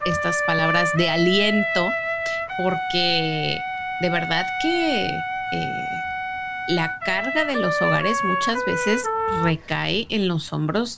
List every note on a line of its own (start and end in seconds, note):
0.00 0.97 D5
0.97 2.48 E5
2.49 7.00 F#5
7.00 7.51 E5
7.53 8.01 D5
8.01 8.51 C#5
8.54 9.04 B4
9.04 9.54 A4